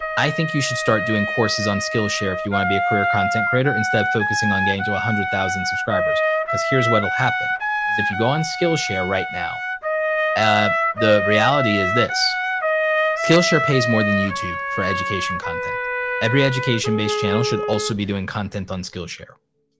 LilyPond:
\new Staff \with { instrumentName = "trumpet" } { \time 4/4 \tempo 4 = 107 dis''1~ | dis''8 f''2 fis''4 gis''8~ | gis''8 fis''2 dis''4 e''8~ | e''8 fis''4 gis''4 fis''4.~ |
fis''4. dis''4 e''4 dis''8~ | dis''8 e''4 fis''4 dis''4 e''8~ | e''8 dis''4 cis''2 b'8~ | b'2 gis'2 | }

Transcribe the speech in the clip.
I think you should start doing courses on Skillshare if you want to be a career content creator instead of focusing on getting to 100,000 subscribers. Because here's what'll happen is if you go on Skillshare right now, uh, the reality is this Skillshare pays more than YouTube for education content. Every education based channel should also be doing content on Skillshare.